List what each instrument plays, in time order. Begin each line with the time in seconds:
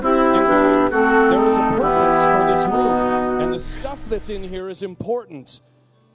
0.00 bassoon C4, clarinet E4, oboe E4, flute G4
0.45 bassoon B3, clarinet D4
0.90 bassoon A3, clarinet C4, oboe F#4, flute A4
1.35 oboe D#4
1.78 bassoon E3, clarinet B3, oboe E4, flute G4
2.68 bassoon B2, oboe D#4, flute F#4